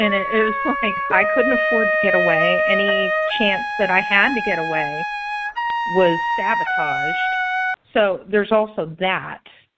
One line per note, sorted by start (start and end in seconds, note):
0.00 1.11 C#5
1.11 3.29 D#5
3.29 5.51 G#5
5.56 6.66 A#5
6.66 7.74 F#5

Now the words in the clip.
And it, it was like I couldn't afford to get away. Any chance that I had to get away was sabotaged. So there's also that.